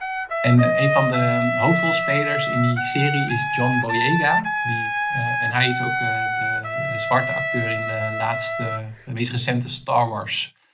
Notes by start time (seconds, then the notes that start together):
0.00 F#5
0.29 E5
0.58 D#5
1.13 E5
2.75 F#5
3.29 G#5
3.88 A5
4.43 G#5
5.54 F#5
6.63 E5